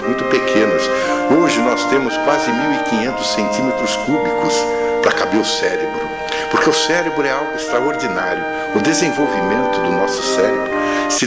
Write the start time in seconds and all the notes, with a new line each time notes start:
0.00 C4 G4 C5 D#5
1.01 D4 F4 F5
1.53 A#4
2.05 D#4 G5
2.56 D4
3.04 G#3 D#4 C5 F5
4.07 A#3 D4 A#4
5.10 D#3 D#4 G5
7.15 D#4
7.66 F5
8.17 G5
8.67 D4
9.14 B3 D4 G4
10.17 C4 D#4 D#5
10.69 D4 F4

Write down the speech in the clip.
muito pequenas. Hoje nós temos quase 1.500 centímetros cúbicos para caber o cérebro. Porque o cérebro é algo extraordinário. O desenvolvimento do nosso cérebro se